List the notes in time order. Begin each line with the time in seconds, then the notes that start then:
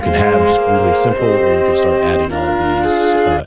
0.00 G#3 G#4 C5 F5
0.55 A#3
1.14 C4 G4 D#5
2.28 D4 F4 A#4 F5
2.84 G#4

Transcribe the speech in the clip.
can have just really simple or you can start adding all of these uh,